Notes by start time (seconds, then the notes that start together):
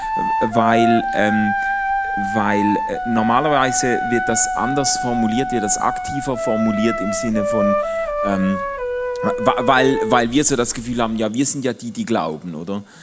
0.00 A5
0.51 F5
0.99 G5
2.43 A5
2.91 F#5
6.32 E5
7.33 D5
7.82 E5
8.06 D5
8.29 C#5
8.77 B4
9.75 A4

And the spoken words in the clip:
weil, ähm, weil äh, normalerweise wird das anders formuliert, wird das aktiver formuliert im Sinne von, ähm, weil, weil wir so das Gefühl haben, ja, wir sind ja die, die glauben, oder?